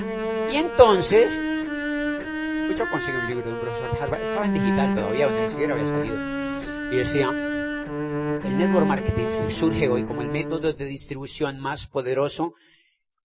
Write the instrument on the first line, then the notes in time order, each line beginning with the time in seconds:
cello
0.00 A3
0.55 A#3
1.13 D#4
1.66 D4
2.23 D#4
2.81 F4
3.31 A#3
4.14 A3
4.42 G3
5.00 A3
5.51 D3
6.07 C#4
6.64 D4
7.86 D3
8.42 G3
8.98 A3
9.54 A2
10.08 D3